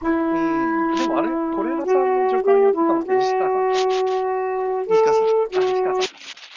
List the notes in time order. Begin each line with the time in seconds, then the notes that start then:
0.01 E4
1.83 F#4
2.43 G4
2.73 E4
3.05 F#4
4.86 A4
5.50 F#4